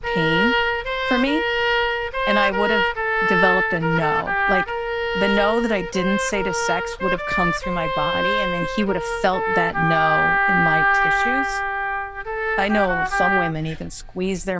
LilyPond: \new Staff \with { instrumentName = "oboe" } { \time 4/4 \tempo 4 = 142 ais'2 c''4 ais'4~ | ais'4 c''4 ais'4 a'4~ | a'4 ais'8 a'8 g'4 ais'4~ | ais'2 c''4 ais'4~ |
ais'8 c''8 d''4 c''2~ | c''4 ais'4 a'4 g'4~ | g'1~ | g'4 a'4 g'8 fis'8 g'4 | }